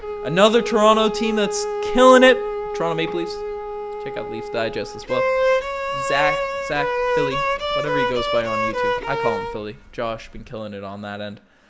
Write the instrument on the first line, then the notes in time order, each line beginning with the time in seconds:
violin
0.00 G#4
5.08 C5
5.61 C#5
6.75 B4
7.30 C#5
7.59 D5
7.86 B4
8.15 D5
8.45 C#5
8.73 B4
9.03 A#4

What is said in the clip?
Another Toronto team that's killing it. Toronto Maple Leafs. Check out Leafs Digest as well. Zach, Zach, Philly, whatever he goes by on YouTube. I call him Philly. Josh been killing it on that end.